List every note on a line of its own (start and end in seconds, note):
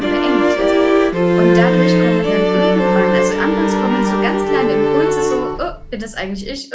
0.00 1.12 A#3
0.00 0.56 D4
0.00 0.57 F4
0.00 1.12 D5
0.57 1.14 E4
0.57 1.12 G4
1.12 2.23 F3
1.12 1.66 F4
1.12 3.91 A4
1.12 2.23 C5
1.66 2.21 D#4
2.23 3.34 F#3
2.23 5.56 D4
2.23 2.78 D5
2.78 3.33 C5
3.34 4.43 G3
3.34 4.46 A#4
3.92 5.03 G4
4.43 5.54 D3
4.43 5.57 A4
5.03 5.59 F#4